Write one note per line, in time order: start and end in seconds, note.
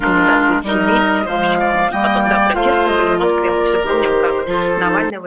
0.00 0.62 G#3
0.00 0.64 D4
0.00 0.61 F4
0.00 0.62 A#4
0.62 1.26 G3
0.62 1.24 D#4
0.62 1.25 A#4
0.62 1.28 D#5
1.24 1.90 F3
1.24 1.87 G#3
1.24 1.57 C5
1.24 1.91 F5
1.60 1.91 D5
1.91 2.54 G3
1.91 2.52 A#3
1.91 2.23 D#5
1.91 2.55 G5
2.24 2.55 D5
2.52 3.18 A3
2.52 3.79 F4
2.52 3.18 C5
2.52 2.87 F5
2.87 3.19 D#5
3.18 3.83 A#3
3.18 4.46 A#4
3.18 3.85 D5
3.83 4.46 D#3
3.83 4.46 G4
3.83 5.10 C5
4.46 5.10 F3
4.46 4.78 F4
4.46 5.10 A4
4.79 5.10 D#4